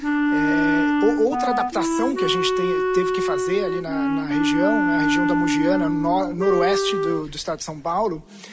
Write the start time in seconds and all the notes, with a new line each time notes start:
0.00 D4
1.27 B3
1.71 E4
2.13 F#4
3.85 C#4
4.25 D4
6.37 G4